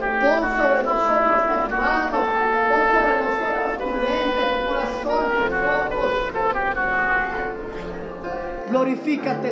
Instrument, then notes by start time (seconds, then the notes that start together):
oboe
0.00 G4
0.41 F#4
0.84 E4
1.69 F#4
2.11 A4
3.79 B4
5.08 A#4
5.50 F#4
5.89 B4
6.34 A4
6.54 G4
6.74 F#4